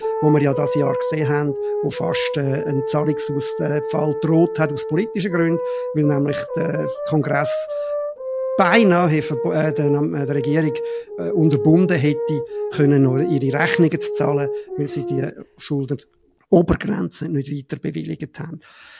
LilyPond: \new Staff \with { instrumentName = "horn" } { \time 4/4 \tempo 4 = 125 a'4 b'4. a'8 gis'4 | b'4 a'2.~ | a'2. b'4~ | b'8 c''8 d''8 b'8 c''8 d''8 dis''4 |
d''4 c''2 ais'4 | a'4 ais'2 gis'4~ | gis'4 ais'4 gis'8 fis'8 f'4 | ais'4 gis'4. fis'8 f'4 | }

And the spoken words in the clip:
wo wir ja das Jahr gesehen haben, wo fast äh, ein Zahlungsausfall droht hat aus politischen Gründen, weil nämlich der Kongress beinahe äh, der, der Regierung äh, unterbunden hätte, können ihre Rechnungen zu zahlen, weil sie die Schulden Obergrenze nicht weiter bewilligt haben.